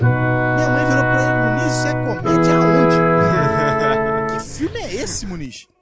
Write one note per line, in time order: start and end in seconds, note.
0.00 2.22 B2
0.00 2.22 D#4
0.00 2.22 F#4
0.00 2.24 B4
2.22 3.34 E3
2.22 3.34 B3
2.22 4.45 E4
2.22 3.35 G#4
3.34 4.45 C#3
3.34 4.46 A3
3.34 4.46 A4